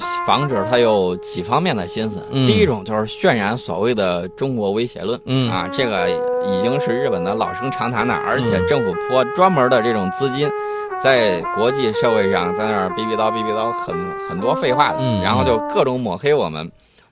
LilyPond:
\new Staff \with { instrumentName = "trombone" } { \time 4/4 \tempo 4 = 121 f'4 dis'4 gis'2~ | gis'1~ | gis'2. cis'4 | b2. fis'4 |
gis'4 ais'4 gis'4 fis'4~ | fis'4 gis'4 fis'8 dis'8 f'8 gis'8 | ais'4 gis'4 f'2 | g'4 c'8 d'8 dis'4 d'4 | }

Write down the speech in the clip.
防止他有几方面的心思。嗯第一种就是渲染所谓的中国威胁论。嗯啊，这个已经是日本的老生常谈的，而且嗯政府拨专门的这种资金，在国际社会上在那儿逼逼叨逼逼叨很很多废话的，嗯然后就各种抹黑我们。